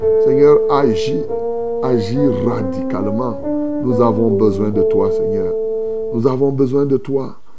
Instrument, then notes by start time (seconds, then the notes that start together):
tuba
0.00 A3
1.28 A#3
2.15 B3
2.58 C4
2.99 C#4
3.43 D4
3.88 B3
4.26 G3
4.73 A3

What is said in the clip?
Seigneur, agis. Agis radicalement. Nous avons besoin de toi, Seigneur. Nous avons besoin de toi.